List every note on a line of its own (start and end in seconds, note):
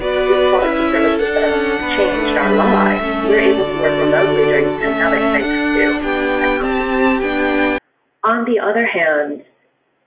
0.00 0.60 B3
0.00 0.60 F#4
0.00 0.91 B4
0.00 0.60 D5
0.61 1.20 C#4
0.61 1.22 E4
0.61 1.18 E5
0.93 1.80 A4
1.18 1.49 D4
1.18 3.01 D4
1.18 2.38 F#5
1.49 1.79 C#4
1.80 2.10 B3
1.80 3.00 B4
2.12 2.42 A3
2.41 2.99 G3
2.41 3.28 E5
2.99 3.59 A3
2.99 3.61 C#4
2.99 6.02 A4
3.28 4.78 D5
3.60 4.80 D3
3.60 4.82 F#4
4.80 5.40 A3
4.80 5.42 C#4
4.80 5.39 E5
5.39 6.00 D4
5.39 6.60 D4
5.39 5.99 F#5
6.02 6.61 B3
6.02 7.78 G4
6.02 6.62 G5
6.60 7.20 C4
6.60 7.21 C4
6.60 7.20 A5
7.20 7.78 B3
7.20 7.78 D4
7.20 7.78 G5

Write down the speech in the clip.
these products and services that have changed our lives. We're able to work remotely during the pandemic thanks to tech companies. On the other hand,